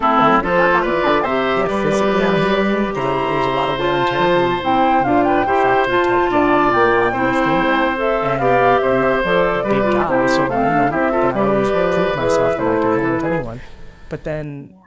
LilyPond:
<<
  \new Staff \with { instrumentName = "flute" } { \time 4/4 \tempo 4 = 143 a'4 c''4 d''4 e''4 | d''2. ais''4~ | ais''4 a''2 g''4 | f''8 g''4. a''2 |
g''2. e''4 | f''4 e''4 d''2 | c''4 f''4 e''4 d''4~ | d''4 e''4 c''4 b'4 | }
  \new Staff \with { instrumentName = "oboe" } { \time 4/4 e'4 a'4 b'4 c''4 | b'2. c''4~ | c''1~ | c''8 b'8 c''2 d''4~ |
d''4 c''2. | d''4 c''2 b'4 | g'4 a'4 g'8 a'8 b'4~ | b'2~ b'8 a'4 gis'8 | }
  \new Staff \with { instrumentName = "clarinet" } { \time 4/4 c'4 f'2 g'4~ | g'1~ | g'4 f'2 e'4 | f'4 g'4 f'2~ |
f'4 e'2 a'4 | g'2 a'4 g'8 f'8 | e'4 c'8 d'8 e'8 f'8 g'4~ | g'4 gis'4 e'2 | }
  \new Staff \with { instrumentName = "bassoon" } { \time 4/4 a4 f4 e8 d8 c4 | g2. e'4~ | e'4 f'4 f4 c'4 | d'4 e'4 f'4 d'4 |
ais4 c'2. | b4 c'4 f4 g4 | c4 a4 c'4 g4 | f4 e4 a4 e4 | }
>>